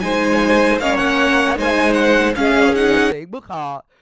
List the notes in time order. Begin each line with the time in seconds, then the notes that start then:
0.00 G#3 D#4 C5 G#5
0.79 A#3 C#4 C#5 F5
0.96 F#5
1.56 G#3 D#4 C5 G#5
1.93 F#5
2.35 C#4 G#4 F5
2.75 D#4 F#5